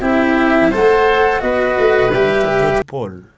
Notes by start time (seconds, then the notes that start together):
0.00 C4 E4 G4 E5
0.70 A3 A4 C5 F#5
1.39 B3 F#4 B4 D#5
1.78 A3
2.12 G3 G4 E5